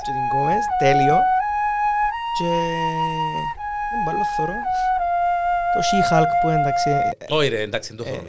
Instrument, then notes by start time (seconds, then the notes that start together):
flute
0.00 G#5
0.69 F#5
1.40 G#5
2.11 A#5
3.56 G#5
4.63 F#5
4.98 F5